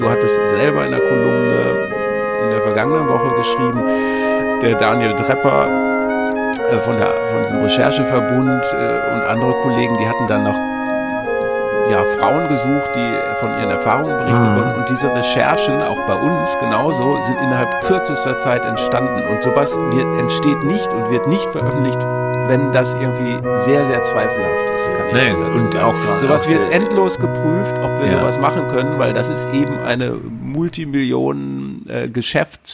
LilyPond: <<
  \new Staff \with { instrumentName = "trumpet" } { \time 4/4 \tempo 4 = 64 dis''2. cis''4 | dis''4 f''4. fis''16 gis''16 fis''4~ | fis''4 f''4 ais''4 gis''4~ | gis''4 f''2 fis''4 |
gis''2 ais''8 gis''8 fis''4 | dis''4 cis''2 b'4~ | b'4 dis''2 cis''4~ | cis''8 b'2.~ b'8 | }
  \new Staff \with { instrumentName = "horn" } { \time 4/4 c''4 cis''4 c''4 ais'4 | gis'2. cis''4 | dis''4 cis''2 dis''4 | c''4 cis''2. |
dis''4 cis''2.~ | cis''8 b'4. ais'4 fis'4~ | fis'4 b'2~ b'8 ais'16 gis'16 | ais'4 fis'2. | }
  \new Staff \with { instrumentName = "trombone" } { \time 4/4 gis'4 ais'4 gis'4 f'4 | dis'4 cis'4 dis'4 ais'4 | gis'2 fis'8 f'8 dis'4 | gis'2. fis'4~ |
fis'4 f'4 fis'8 f'8 fis'4~ | fis'8 gis'16 a'16 gis'4 fis'8 e'8 dis'4~ | dis'4 fis'4 gis'2 | fis'8 cis'8 dis'2. | }
  \new Staff \with { instrumentName = "tuba" } { \time 4/4 gis4 g4 gis4 ais4 | c'4 cis'4 c'4 ais4 | c'4 cis'4 ais4 c'4 | ais8 gis8 cis'4. b8 ais4 |
b8 gis8 cis'4 fis4 ais4 | b4 e4 fis4 b,4~ | b,4 b8 ais8 gis8 fis8 e4 | fis4 b,2. | }
>>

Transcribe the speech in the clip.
Du hattest selber in der Kolumne in der vergangenen Woche geschrieben, der Daniel Drepper äh, von der von diesem Rechercheverbund äh, und andere Kollegen, die hatten dann noch ja, Frauen gesucht, die von ihren Erfahrungen berichtet mhm. wurden. Und diese Recherchen, auch bei uns genauso, sind innerhalb kürzester Zeit entstanden. Und sowas wird, entsteht nicht und wird nicht veröffentlicht wenn das irgendwie sehr, sehr zweifelhaft ist, kann ich nee, dazu und sagen. Auch, sowas auch wird endlos geprüft, ob wir ja. sowas machen können, weil das ist eben eine Multimillionen äh,